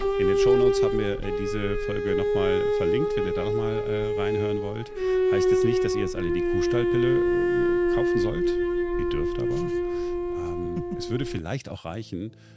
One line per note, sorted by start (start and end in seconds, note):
0.00 1.18 G4
1.22 4.96 G#4
4.96 6.14 F#4
6.14 11.39 F4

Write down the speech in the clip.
In den Show Notes haben wir äh, diese Folge nochmal verlinkt, wenn ihr da nochmal äh, reinhören wollt. Heißt jetzt nicht, dass ihr jetzt alle die Kuhstallpille äh, kaufen sollt. Ihr dürft aber. Ähm, es würde vielleicht auch reichen,